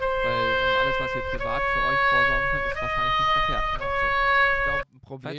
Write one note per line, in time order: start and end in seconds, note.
0.00 1.38 C5
1.39 2.75 C#5
2.75 3.78 D#5
3.80 4.83 C#5